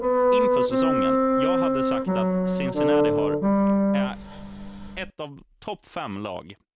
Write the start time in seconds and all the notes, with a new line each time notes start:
0.00 B3
0.69 C4
2.05 F#3
2.72 D3
3.40 G3